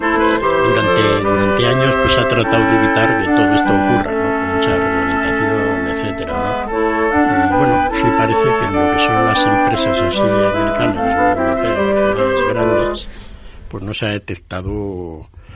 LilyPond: <<
  \new Staff \with { instrumentName = "flute" } { \time 4/4 \tempo 4 = 148 c''2 d''2 | e''2 g''2 | fis''4 g''4 e''2~ | e''1~ |
e''8 cis''4 fis''4 g''4 a''8~ | a''4. fis''4. g''4 | e''4 d''4 e''4 f''4 | e''4 d''4 c''4 d''4 | }
  \new Staff \with { instrumentName = "oboe" } { \time 4/4 a'8 b'8 c''2 b'4 | c''2 a'2~ | a'4 b'4 a'2~ | a'2.~ a'8 b'8~ |
b'8 a'2 b'4 a'8~ | a'8 cis''4 d''2~ d''8 | c''4 b'2 a'4 | g'8 c''4 b'8 c''4 b'4 | }
  \new Staff \with { instrumentName = "clarinet" } { \time 4/4 e'4 g'4 a'4 g'4~ | g'2 e'2 | d'2 cis'2~ | cis'2.~ cis'8 b8~ |
b8 e'4 d'2 e'8~ | e'8 a'2~ a'8 d'4 | e'8 f'8 g'4 e'8 d'8 c'8 d'8 | e'8 f'8 g'2 f'4 | }
  \new Staff \with { instrumentName = "bassoon" } { \time 4/4 a4 e4 f4 g4 | c'2 cis'2 | d'4 g4 a2~ | a2.~ a8 gis8~ |
gis8 a4 d'8 cis'8 b4 cis'8~ | cis'8 a4 d'4 c'8 b4 | c'4 g4 gis4 a8 b8 | c'4 g4 c'8 b8 a8 gis8 | }
>>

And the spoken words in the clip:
durante durante años pues se ha tratado de evitar que todo esto ocurra, ¿no? Con mucha reglamentación, etcétera, ¿no? Y bueno, sí parece que en lo que son las empresas así americanas o europeas más grandes, pues no se ha detectado